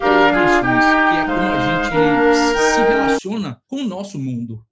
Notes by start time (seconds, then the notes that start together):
0.00 D4 G4 A#4 F5
0.33 F4 G#4
0.61 D#4 G4 G5
1.26 G#3 C5 F5
1.90 A#3 D4 A#4
2.53 D#3 D#4 G5
2.89 C#4